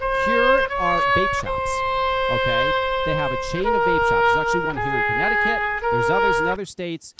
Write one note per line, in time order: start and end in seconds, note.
0.00 0.69 C5
0.69 1.42 C#5
1.45 3.64 C5
3.64 4.73 A#4
4.75 5.81 G#4
5.81 6.55 A#4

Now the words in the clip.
Kure are vape shops, okay? They have a chain of vape shops. There's actually one here in Connecticut. There's others in other states.